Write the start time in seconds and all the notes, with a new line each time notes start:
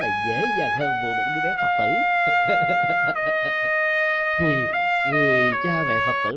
0.00 G#5
0.80 F#5
1.57 F5
3.15 D#5
4.72 F5
5.12 D#5
5.51 C#5